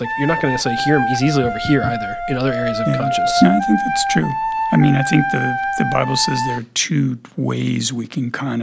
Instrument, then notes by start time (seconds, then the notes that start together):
flute
0.02 A5
0.63 G5
1.20 F5
2.41 E5
3.00 F5
3.59 G5
4.21 A5
4.79 G5
5.98 A5